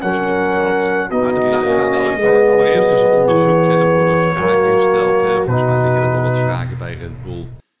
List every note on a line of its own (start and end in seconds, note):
0.00 1.10 F#3
0.00 1.09 C#4
0.00 1.08 A#4
0.00 1.10 F#5
1.08 1.64 B3
1.08 1.65 D#4
1.08 2.17 F#4
1.08 3.27 D#5
1.64 2.16 A#3
1.64 2.18 C#4
2.16 2.71 G#3
2.16 4.36 B3
2.16 4.35 G#4
2.72 3.27 F#3
3.27 4.36 E3
3.27 5.45 C#5
4.35 5.47 F#3
4.35 5.47 A#3
4.35 6.53 F#4
5.47 6.56 B2
5.47 6.60 D#4
5.47 6.57 B4